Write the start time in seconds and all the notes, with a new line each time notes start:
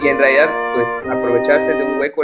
0.00 A#3 F4 A#4 D5
1.01 C4 D#4 G4 D#5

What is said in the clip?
y en realidad, pues aprovecharse de un hueco